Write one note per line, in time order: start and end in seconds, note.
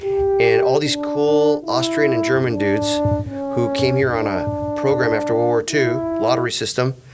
0.00 0.81 G4
0.83 1.62 D4
1.62 2.43 E4
2.44 3.24 D4
3.24 4.05 C#4
4.07 5.66 D4
5.66 6.48 E4